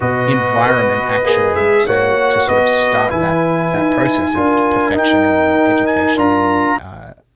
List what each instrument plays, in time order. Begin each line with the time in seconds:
0.00 tuba B2, trombone F#4, horn B4, trumpet D#5
0.64 tuba B3
1.23 tuba A#3, trombone G#4
1.55 tuba G#3, trumpet E5
1.86 tuba A#3, trombone F#4, horn C#5, trumpet F#5
2.45 tuba B3, horn B4, trumpet D#5
3.09 tuba E3, trombone E4, trumpet G#5
3.73 tuba D#4
4.34 tuba D4, trombone F4, horn A#4
4.93 trombone D#4, tuba D#4, trumpet G5
5.86 trumpet G#5
6.15 tuba D4, trombone F4, trumpet A#5